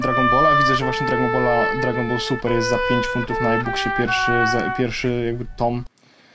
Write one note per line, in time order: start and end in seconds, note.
0.00 0.80 D5
0.80 2.43 A4
2.45 3.26 B4
3.28 3.64 A4
3.64 4.05 G4
4.05 4.86 F#4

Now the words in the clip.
Dragon Balla. Widzę, że właśnie Dragon, Balla, Dragon Ball Super jest za 5 funtów na e-booksie pierwszy, pierwszy jakby tom.